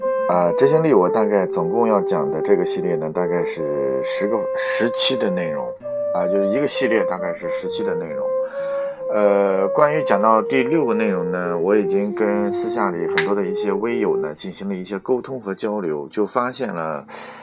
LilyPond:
\new Staff \with { instrumentName = "horn" } { \time 4/4 \tempo 4 = 134 c''4 b'4 a'4 g'4~ | g'2. a'4 | c''1~ | c''4 d''2 c''4 |
d''8 c''8 ais'4 c''4 cis''4 | c''4 cis''4 c''4 ais'4~ | ais'4. gis'8 g'4 f'4~ | f'4 g'4 gis'4 g'4 | }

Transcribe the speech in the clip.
啊，执行力我大概总共要讲的这个系列呢，大概是十个十期的内容啊，就是一个系列大概是十期的内容。呃，关于讲到第六个内容呢，我已经跟私下里很多的一些微友呢进行了一些沟通和交流，就发现了。